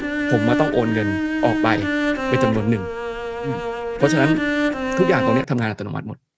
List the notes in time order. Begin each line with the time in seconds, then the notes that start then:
0.00 D4
0.73 D#4
1.81 D4
2.16 C4
2.56 A#3
4.00 D#4
4.37 D4
4.72 C4